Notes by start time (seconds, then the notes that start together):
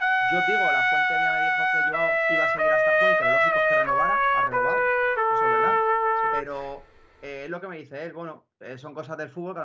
0.00 F#5
1.92 E5
2.57 D#5
3.21 E5
3.52 D#5
3.85 C#5
4.52 B4
5.16 A4